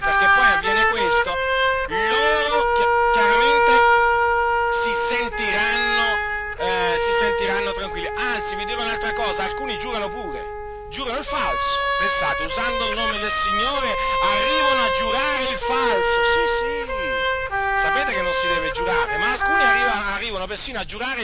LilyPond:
\new Staff \with { instrumentName = "oboe" } { \time 4/4 \tempo 4 = 96 g'4 a'8 ais'8 c''4 a'4 | ais'1~ | ais'8 gis'2 ais'4.~ | ais'8 gis'2.~ gis'8~ |
gis'2 cis''2 | c''8. cis''16 dis''4 c''2~ | c''4 ais'2 c''4 | g'4 c''4 ais'8 gis'8 g'4 | }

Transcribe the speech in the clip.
perché poi avviene questo, loro chiaramente si sentiranno eh, si sentiranno tranquilli. Anzi, vi dirò un'altra cosa, alcuni giurano pure, giurano il falso. Pensate, usando il nome del Signore, arrivano a giurare il falso. Sì, sì. Sapete che non si deve giurare, ma alcuni arrivano, arrivano persino a giurare